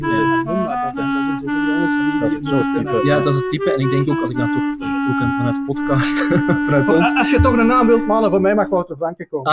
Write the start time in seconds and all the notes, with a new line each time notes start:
0.01 E4
0.45 A3
0.69 B3
0.93 C#4
1.44 D4
2.41 C#4
2.83 F#4
3.57 G4
3.79 F#4
4.06 E4
4.30 D4
4.77 C#4
5.71 D4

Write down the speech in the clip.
Niet Ja. alleen aan hun, maar dat zijn, Ja. dat zijn zeker jongens die Dat is het kunnen. type. Ja, dat is het type. En ik denk ook, als ik dan toch ook een- vanuit de podcast, vanuit ons. Als je toch een naam wilt, mannen, voor mij mag Wouter Franke komen.